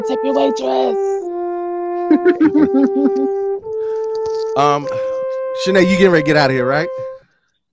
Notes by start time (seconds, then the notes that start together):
0.00 A4
0.62 G4
1.21 F4
2.41 G4
3.62 A4
4.82 C5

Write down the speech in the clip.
Tip your waitress. Um, Shanae, you getting ready to get out of here, right?